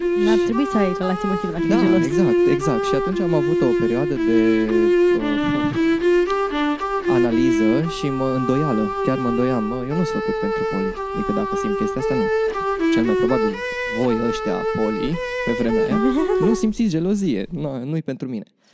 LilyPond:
\new Staff \with { instrumentName = "viola" } { \time 4/4 \tempo 4 = 115 f'4 g'4 gis'4 e'4 | f'4 g'4 f'2 | e'4 f'4 d'4 e'8 f'8 | g'8 d'8 g'8 f'8 e'4 g'4~ |
g'2. a'4~ | a'4 g'2 a'4 | g'8 e'8 fis'8 a'8 b'4 a'4~ | a'4 b'4 a'8 g'8 fis'4 | }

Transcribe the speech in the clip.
N-ar trebui să ai relații multiple dacă da, ești gelos. exact, exact. Și atunci am avut o perioadă de uh, analiză și mă îndoială. Chiar mă îndoiam, mă, eu nu sunt făcut pentru poli. Adică dacă simt chestia asta, nu. Cel mai probabil voi ăștia poli, pe vremea aia, nu simțiți gelozie. Nu, nu-i pentru mine.